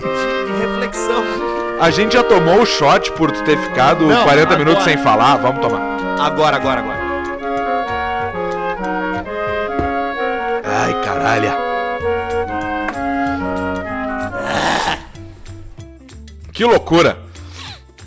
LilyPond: <<
  \new Staff \with { instrumentName = "flute" } { \time 4/4 \tempo 4 = 130 dis''2. d''4 | dis''2. c''4 | cis''4 dis''4 f''2~ | f''4 dis''4. cis''4. |
f''4 fis''4 gis''4 fis''8 cis''16 f''16 | dis''4 f''4 fis''4 gis''8 fis''8 | f''2 fis''2 | f''4 dis''2 cis''4 | }
  \new Staff \with { instrumentName = "oboe" } { \time 4/4 c''4 ais'4 c''4 ais'4~ | ais'2. gis'4~ | gis'1 | ais'2 gis'2 |
cis''2~ cis''8 c''8 ais'4 | c''4 cis''2 dis''4 | cis''2. c''4 | gis'4 ais'4 gis'8 fis'8 f'4 | }
  \new Staff \with { instrumentName = "clarinet" } { \time 4/4 g'2 f'2 | g'2. dis'4 | gis4 c'4 cis'2~ | cis'2 c'4 f'4 |
gis'4 ais'4 gis'4 dis'4 | gis'2 ais'4 gis'4~ | gis'2 ais'4 dis'4 | cis'2 c'4 gis4 | }
  \new Staff \with { instrumentName = "bassoon" } { \time 4/4 c'4 g4 a4 ais4 | dis2. gis8 fis8 | f4 gis4 cis'4 c'4 | ais8 gis8 fis4 gis4 cis4 |
cis'8 c'8 ais4 f4 fis4 | gis4 cis'4 c'8 ais8 c'4 | cis'4 b4 ais4 gis4 | cis'4 fis4 gis4 cis4 | }
>>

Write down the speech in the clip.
De, de- de reflexão. A gente já tomou o shot por tu ter ficado Não, 40 minutos agora. sem falar, vamos tomar. Agora, agora, agora. Ai, caralho. Que loucura.